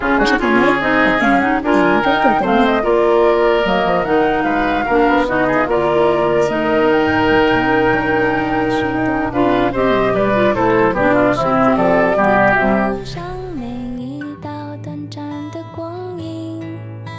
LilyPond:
<<
  \new Staff \with { instrumentName = "flute" } { \time 4/4 \tempo 4 = 148 gis'4 cis''4 dis''4 f''8 fis''8 | gis''4 g''4 f''8 dis''8 d''4~ | d''4 dis''4 fis''4 f''4~ | f''4 dis''4 d''2 |
dis''4 g''2.~ | g''2. f''4 | dis''4 d''4 c''4 d''4 | e''4 d''2 e''4 | }
  \new Staff \with { instrumentName = "oboe" } { \time 4/4 f'8 fis'8 gis'2. | ais'2 c''4 ais'4~ | ais'2. b'4 | ais'4 fis'8 gis'8 ais'2~ |
ais'1~ | ais'2. b'4 | c''4 b'4 a'4 g'8 f'8 | e'4 a'4 g'2 | }
  \new Staff \with { instrumentName = "clarinet" } { \time 4/4 cis'8 dis'8 f'4 dis'4 cis'8 dis'8 | f'4 dis'4 c'4 f'4~ | f'4 ais4 dis'2 | d'4 dis'4 f'2 |
dis'1~ | dis'2. f'4 | g'4. f'8 e'4 d'4 | c'2 b4 g4 | }
  \new Staff \with { instrumentName = "bassoon" } { \time 4/4 cis4 cis'4 c'4 cis'4 | d'4 dis'4 a4 ais4~ | ais4 fis8 f8 dis4 gis4 | ais8 b4. ais2 |
dis1~ | dis2 dis'4 d'4 | c'4 g4 a4 b4 | c'4 f4 g4 c4 | }
>>